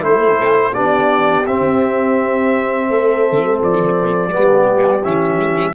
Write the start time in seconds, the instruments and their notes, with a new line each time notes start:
0.00 tuba A3, trombone E4, horn A4, trumpet C5
0.72 tuba B3, trombone D4, horn G4, trumpet D5
1.46 tuba C4, trombone C4, trumpet E5
2.88 tuba A3, horn A4
3.61 tuba F3, trumpet D5
4.30 tuba G3, trombone B3, horn G4
5.03 tuba E3, trombone C#4, trumpet E5